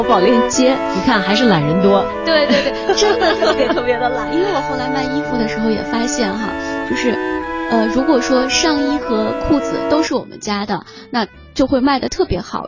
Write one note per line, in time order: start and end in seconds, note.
0.00 0.52 B3
0.00 0.51 F#4
0.00 0.52 B4
0.00 0.53 D5
0.52 1.05 C#4
0.52 1.07 E4
0.52 1.57 A4
0.52 1.06 E5
1.05 1.57 D4
1.05 1.60 D4
1.05 1.59 F#5
1.57 2.63 G#3
1.57 2.10 B3
1.57 2.64 B4
1.57 2.12 E5
2.10 3.69 E4
2.10 2.65 D5
2.65 3.72 A3
2.65 6.89 A4
2.65 3.71 C#5
3.72 5.84 D3
3.72 6.38 D4
3.72 6.37 F#5
5.85 6.35 D4
6.35 6.88 C#4
6.35 6.90 E4
6.35 7.40 A5
6.89 7.43 D#4
6.89 7.43 F#4
6.89 7.96 B4
7.40 7.95 E4
7.40 8.49 E4
7.40 7.93 G#5
7.95 8.48 A#3
7.95 8.49 C#5
7.95 9.02 F#5
8.48 9.01 B3
8.48 9.02 D#4
8.48 9.57 B4
9.02 10.07 C#4
9.02 9.31 E4
9.02 10.07 E5
9.33 9.54 D#4
9.54 10.07 E4
9.54 10.07 A#4